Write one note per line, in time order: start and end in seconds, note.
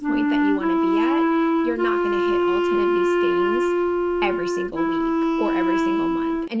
0.00 0.59 D4
0.59 1.76 E4
1.76 4.70 F4
4.73 6.48 E4